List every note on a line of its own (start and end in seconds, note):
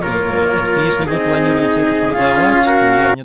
0.00 1.07 A#3
0.00 1.07 F4
0.00 1.06 A#4
0.00 1.05 C#5
1.06 2.12 C4
1.06 2.12 D#4
1.06 2.64 G#4
1.06 2.12 D#5
2.12 3.14 C#4
2.12 2.65 F4
2.12 3.14 F5
2.65 3.14 F#4
2.65 3.14 A#4